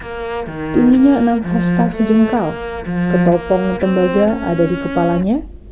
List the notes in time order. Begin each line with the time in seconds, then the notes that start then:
0.01 A#3
0.46 D#3
0.95 A#3
1.44 F3
1.92 A3
2.37 A#3
2.86 F3
3.32 A#3
3.83 C4
4.27 C#4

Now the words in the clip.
Tingginya enam hasta sejengkal, ketopong tembaga ada di kepalanya,